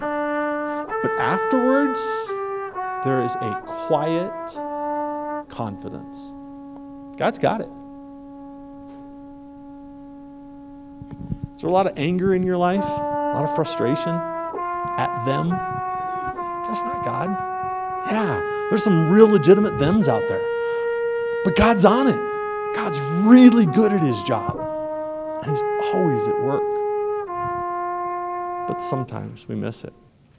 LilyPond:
\new Staff \with { instrumentName = "trombone" } { \time 4/4 \tempo 4 = 66 d'4 a'4. g'8 fis'4 | e'4 d'4 cis'2~ | cis'1~ | cis'2 d'4 e'4 |
f'4 fis'4 f'4 fis'4 | gis'2 ais'2 | gis'2 fis'8 f'8 dis'4 | gis'2 f'2 | }